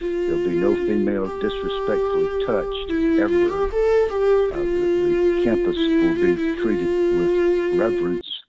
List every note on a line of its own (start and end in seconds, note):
0.01 1.24 F4
1.24 2.89 G4
2.89 3.29 E4
3.29 3.49 F4
3.49 3.69 G4
3.72 4.09 A4
4.09 4.50 G4
4.54 5.76 F4
5.76 6.16 E4
6.16 6.37 F4
6.37 6.56 E4
6.56 8.21 F4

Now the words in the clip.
There'll be no female disrespectfully touched ever. Uh, the, the campus will be treated with reverence.